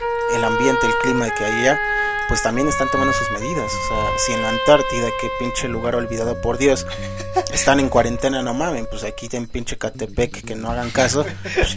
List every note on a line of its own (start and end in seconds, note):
0.00 1.26 A#4
1.26 2.53 G#4
2.54 3.38 C#5
3.40 5.90 C5
5.90 9.28 C#5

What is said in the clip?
el ambiente, el clima que hay allá, pues también están tomando sus medidas. O sea, si en la Antártida, que pinche lugar olvidado por Dios, están en cuarentena, no mamen, pues aquí en pinche Catepec que no hagan caso, pues